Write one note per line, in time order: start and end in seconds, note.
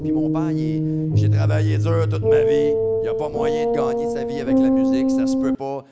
0.00 1.11 D#3
1.12 2.22 G#2
2.22 3.33 A3
3.34 4.45 A#3
4.45 5.55 C4